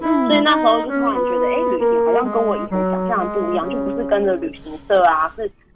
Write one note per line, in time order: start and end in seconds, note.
0.00 0.45 E4
0.46 0.87 D#4
0.87 1.10 C#4
1.13 1.78 B3
1.78 2.23 A#3
2.23 2.68 G#3
2.70 3.15 F#3
3.16 3.59 G#3
3.59 4.50 C#3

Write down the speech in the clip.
嗯，所以那时候就突然觉得，哎，旅行好像跟我以前想象的不一样，就不是跟着旅行社啊，是